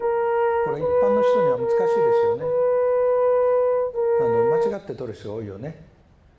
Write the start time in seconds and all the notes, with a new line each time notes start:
0.00 A#4
0.79 B4
1.58 A#4
2.40 B4
3.93 A#4